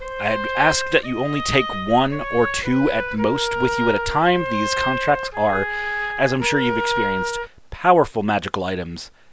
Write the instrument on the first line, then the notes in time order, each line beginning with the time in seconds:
oboe
0.00 C5
1.03 D#5
2.10 C#5
2.63 B4
3.18 A#4
4.24 C5
5.32 G#4
6.39 A#4